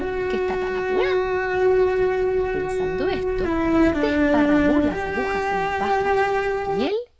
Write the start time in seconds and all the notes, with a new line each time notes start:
0.00 F#4
3.44 E4
3.93 D4
4.91 G4